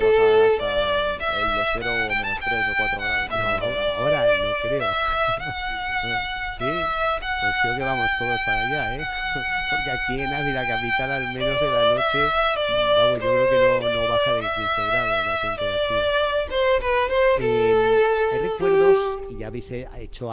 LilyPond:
\new Staff \with { instrumentName = "violin" } { \time 4/4 \tempo 4 = 100 a'4 d''4 e''4 fis''8 g''16 a''16 | g''4 fis''8 e''8 d''2 | e''4 fis''2 e''4 | fis''4 g''2 fis''4~ |
fis''4 g''2 d''4 | e''4 d''4 c''4 d''4 | e''2 d''4. c''8 | b'8 c''8 a'2 g'4 | }